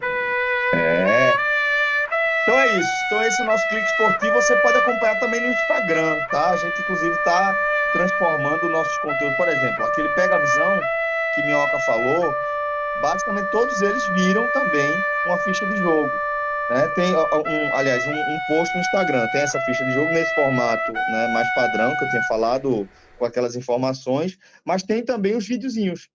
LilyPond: \new Staff \with { instrumentName = "trumpet" } { \time 4/4 \tempo 4 = 86 b'4. cis''8 d''4 e''4 | fis''4 e''4 d''4 e''4~ | e''4 d''2.~ | d''4 e''4 d''4. e''8~ |
e''4. d''2~ d''8~ | d''1~ | d''4 e''4 fis''2 | e''2 fis''2 | }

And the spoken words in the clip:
É. Então é isso. Então esse é o nosso clique esportivo. Você pode acompanhar também no Instagram, tá? A gente, inclusive, está transformando nossos conteúdos. Por exemplo, aquele Pega a Visão que Minhoca falou, basicamente todos eles viram também uma ficha de jogo. Né? Tem, um, aliás, um, um, post no Instagram, tem essa ficha de jogo nesse formato né, mais padrão, que eu tinha falado com aquelas informações, mas tem também os videozinhos